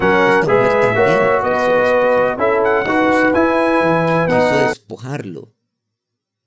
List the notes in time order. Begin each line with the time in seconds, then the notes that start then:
0.00 F#3 C#4 A#4 F#5
0.45 G#3 G#4 B4 E5
0.95 A#3 F#4 C#5
1.42 B3 B4 D#5
2.37 C#4 E4 A4 E5
2.64 F#5
2.85 D#4 F#4 B4
3.34 E4 G#5
3.81 E3
4.26 B3 D#4 F#5
4.54 A4